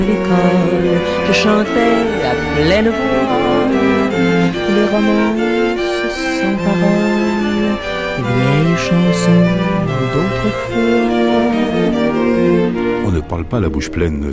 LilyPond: <<
  \new Staff \with { instrumentName = "violin" } { \time 4/4 \tempo 4 = 146 cis''2 d''2 | e''4 fis''2 e''4 | d''4 e''4 f''4 g''4~ | g''4 f''4 g''2 |
a''2. g''4 | f''4 e''8 d''2~ d''8 | e''2 f''4 d''4 | dis''4 d''8 c''4. ais'4 | }
  \new Staff \with { instrumentName = "violin" } { \time 4/4 ais'2 b'2 | a'2.~ a'8 g'8 | f'4 g'4 a'4 d''4 | c''8 ais'8 a'4 d''4 c''4~ |
c''2 d''2 | b'4 c''2 b'4 | c''2. ais'4~ | ais'8 a'8 ais'4. a'8 f'4 | }
  \new Staff \with { instrumentName = "viola" } { \time 4/4 fis'2. g'4 | e'4 d'2 cis'4 | a4 ais4 c'4 f'4 | e'4 f'2 e'4 |
f'2. g'4~ | g'2 a'4 g'4~ | g'2 f'2 | dis'8 f'8 g'4 f'8. dis'16 d'4 | }
  \new Staff \with { instrumentName = "cello" } { \time 4/4 fis2 b2 | cis'4 d'2 a4 | d4 g4 f4 ais4 | c'4 d'8 c'8 ais4 c'4 |
f4 f'8 e'8 d'8 c'8 b4 | g4 c'4 f4 g4 | c4 c'8 ais8 a4 ais8 a8 | g8 f8 dis4 f4 ais,4 | }
>>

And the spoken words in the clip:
l'école, je chantais à pleine voix des romances sans paroles, vieilles chansons d'autrefois. On ne parle pas la bouche pleine